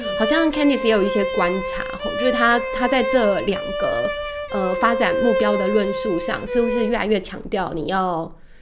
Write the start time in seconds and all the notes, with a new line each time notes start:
0.00 D5
0.51 C5
1.99 D5
2.49 C5
3.50 D5
4.48 C5
6.46 B4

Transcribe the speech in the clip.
好像 Candice 也有一些观察吼，就是他他在这两个 呃发展目标的论述上，是不是越来越强调你要